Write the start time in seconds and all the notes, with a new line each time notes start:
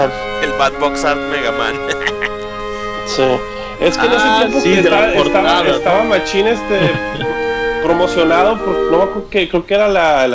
0.00 G#3 G#4 C5 F#5
0.70 C#4 C#5 F5
1.38 C#3
2.06 G#3 C5 D#5
3.78 C4 D#4 G#5
4.43 C#4 F4 G#4
4.77 A#4
5.13 D4 B4
5.48 A#4
5.80 D#4 G5
6.49 G#3 C5 G#5
7.17 A#3 A#4 G5
7.85 A#2 D4 F5
8.20 G#4
8.53 D#3 A#3 G4 D#5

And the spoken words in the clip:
Art. El Bad Box Art Mega Man. sí. Es que en ese ah, tiempo que estaba, estaba, Machine este promocionado, porque no me acuerdo que creo que era el